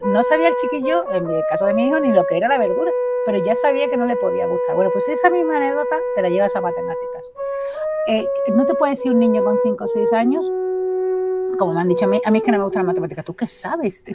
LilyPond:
\new Staff \with { instrumentName = "horn" } { \time 4/4 \tempo 4 = 147 b'2 c''8 cis''8 dis''4 | cis''2 b'2~ | b'1~ | b'1~ |
b'2 cis''4 dis''4 | cis''2 b'2 | ais'4 fis'2.~ | fis'4 b'4 a'8 g'8 fis'4 | }